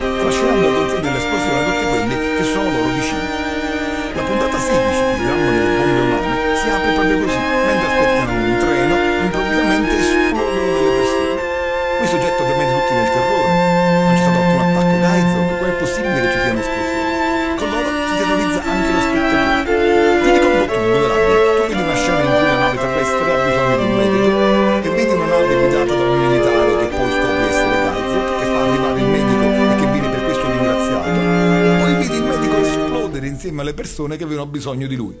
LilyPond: <<
  \new Staff \with { instrumentName = "violin" } { \time 4/4 \tempo 4 = 58 dis''4 f''4 g''2 | gis''2 g''4 gis''4 | f''4 g''8 gis''8 ais''4 a''4~ | a''2.~ a''8 g''8 |
a''4 ais''4 a''8 g''8 f''4 | e''4 f''8 g''8 e''4 d''4 | c''4 d''4 g''4 dis''4 | d''4 dis''4 f''4 dis''4 | }
  \new Staff \with { instrumentName = "violin" } { \time 4/4 g'4 ais'2. | c''4 ais'2 c''4 | ais'2 c''2~ | c''1~ |
c''4 d''4 e''4 a'8 b'8 | cis''4 d''4 c''4. b'8 | c''4 ais'8 gis'8 g'2~ | g'2 gis'4 g'4 | }
  \new Staff \with { instrumentName = "viola" } { \time 4/4 c'4 d'4 dis'2~ | dis'4 f'4 dis'2 | f'4 dis'8 f'8 g'4 f'4~ | f'1~ |
f'2 e'4 f'4 | a'4 d'4 g'2~ | g'8 f'4. d'4 c'4 | b4 c'4 d'4 dis'4 | }
  \new Staff \with { instrumentName = "cello" } { \time 4/4 c'4 ais4 dis'4 d'4 | c'4 d'4 dis'4 c'4 | d'4 dis'4 e'4 f'4~ | f'4 f2 f'4 |
e'4 d'4 cis'4 d'4 | a4 b4 c'4 g4 | a4 ais4 b4 c'4 | g4 c'4 f4 dis4 | }
>>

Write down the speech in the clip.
trascinando con sé nell'esplosione tutti quelli che sono loro vicini. La puntata 16, il dramma delle bombe umane, si apre proprio così. Mentre aspettano un treno, improvvisamente esplodono delle persone. Questo getta ovviamente tutti nel terrore. Non c'è stato alcun attacco Gaizok, com'è possibile che ci siano esplosioni? Con loro si terrorizza anche lo spettatore. Giudica un po' tu il vulnerabile. Tu vedi una scena in cui una nave terrestre ha bisogno di un medico e vedi una nave guidata da un militare che poi scopri essere Gaizok, che fa arrivare il medico e che viene per questo ringraziato, e poi vedi il medico esplodere insieme alle persone che avevano bisogno di lui.